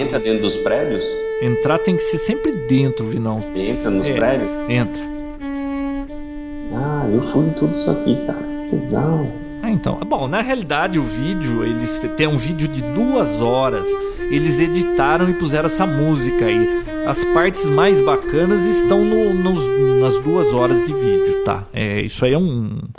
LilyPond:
\new Staff \with { instrumentName = "viola" } { \time 4/4 \tempo 4 = 89 a'1~ | a'4 d'2. | cis'4 d'2.~ | d'1 |
dis'2. d'4 | g'4 f'2 dis'4 | f'4 dis'8 f'8 g'4 f'4~ | f'4 g'4 gis'8 f'8 g'4 | }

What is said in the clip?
entra dentro dos prédios? Entrar tem que ser sempre dentro, Vinão. Entra nos é, prédios? Entra. Ah, eu fui em tudo isso aqui, cara. Que legal. Ah, então. Bom, na realidade, o vídeo, eles têm um vídeo de duas horas. Eles editaram e puseram essa música aí. As partes mais bacanas estão no, nos, nas duas horas de vídeo, tá? É, isso aí é um,